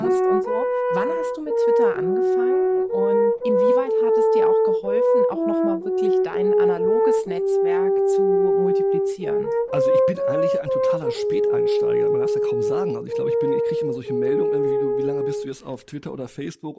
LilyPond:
\new Staff \with { instrumentName = "horn" } { \time 4/4 \tempo 4 = 124 fis'4 b'2 ais'4 | fis'2 ais'4 b'4 | a'2 b'4 e'4 | fis'4 gis'4 a'4 g'4~ |
g'2. gis'8 ais'8 | c''4 cis''4 c''8. ais'16 gis'4~ | gis'2. ais'4~ | ais'4 gis'2. | }